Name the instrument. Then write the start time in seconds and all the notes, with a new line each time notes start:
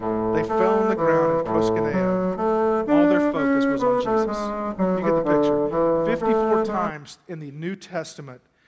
bassoon
0.00 A2
0.48 A3
0.95 E3
1.44 A2
1.92 F#3
2.36 A3
2.86 D4
3.34 C#4
3.79 B3
4.04 A3
4.26 G#3
4.78 F#3
5.01 E3
5.23 D3
5.70 E3
6.19 A3
6.66 G#3